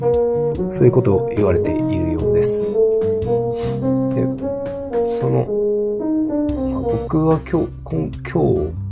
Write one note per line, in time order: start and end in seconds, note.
0.01 0.55 A#3
0.57 1.10 F#3
1.10 1.35 A#3
1.35 1.62 G#3
1.63 2.18 D#4
2.20 2.72 G#3
2.72 3.26 A3
3.26 3.80 A#3
3.81 4.36 C4
4.41 4.90 C#4
4.90 5.45 A#3
5.46 5.99 G#3
5.99 6.26 D#4
6.29 6.56 D4
6.56 6.82 C4
6.82 7.07 A#3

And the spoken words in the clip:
そういうことを言われているようです。で、その、まあ、僕は今日、今日、